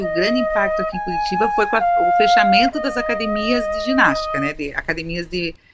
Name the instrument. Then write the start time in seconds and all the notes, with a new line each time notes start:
flute
0.00 D#5
0.91 G#5
1.79 F5
2.72 D#5